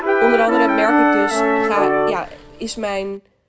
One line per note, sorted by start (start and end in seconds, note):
0.00 0.42 E4
0.00 0.43 G4
0.00 0.47 B4
0.07 0.49 G5
0.43 0.86 C#4
0.43 0.86 E4
0.43 2.16 A4
0.50 0.68 A5
0.68 0.87 G5
0.86 1.29 D4
0.86 1.30 D4
0.86 1.29 F#5
1.30 1.73 A3
1.30 1.72 C#4
1.30 1.72 E5
1.74 2.17 D3
1.74 2.17 F#4
1.74 2.16 D5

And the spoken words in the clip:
onder andere merk ik dus, ga, ja, is mijn